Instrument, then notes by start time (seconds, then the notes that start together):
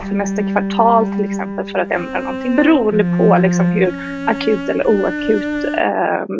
cello
0.01 G3
1.92 C4
2.90 F3
3.85 C#4
4.84 D4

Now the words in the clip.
för nästa kvartal till exempel för att ändra någonting beroende på liksom hur akut eller oakut eh,